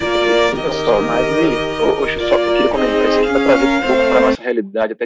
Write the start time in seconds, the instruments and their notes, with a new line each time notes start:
0.00 cello A#3, viola F4, violin A#4 D5
0.52 cello D#3, viola G4, violin D#5
2.17 cello A#3, viola F4, violin D5
2.71 cello C4, viola D#4, violin G#4 D#5
3.23 cello C#4, viola C#4, violin F5
3.57 violin A#4
3.81 cello A3, viola C4, violin C5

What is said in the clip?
Esse é só mais me. Oxe, só eu queria comentar isso aqui para trazer um pouco para nossa realidade, até